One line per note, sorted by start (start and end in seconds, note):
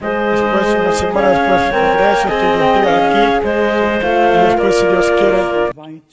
0.00 1.14 G#3
0.00 1.72 G#4
0.00 1.14 C5
0.00 1.15 D#5
1.14 1.71 C#4
1.14 2.26 C#5
1.14 1.71 F5
1.71 1.98 C4
1.71 2.28 A#4
1.71 2.27 G5
1.98 2.27 A#3
2.26 2.84 C4
2.26 4.00 G#4
2.26 3.12 D#5
2.26 2.56 G#5
2.59 2.84 G5
2.84 3.41 C#4
2.84 3.42 F5
3.12 3.41 C#5
3.43 4.00 G#3
3.43 4.55 C5
3.43 4.01 D#5
4.00 4.57 A3
4.00 5.72 F4
4.00 4.58 F5
4.55 5.71 A#3
4.55 5.69 A#4
4.55 5.72 D5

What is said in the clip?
Después, una semana después, regreso. Estoy dos días aquí. Y después, si Dios quiere,